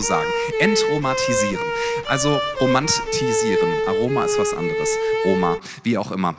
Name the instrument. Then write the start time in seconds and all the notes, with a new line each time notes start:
violin
0.01 A#4
0.50 A4
1.02 C5
1.52 A#4
2.04 D5
2.55 C5
2.81 A#4
3.06 A4
4.07 G#4
4.58 A4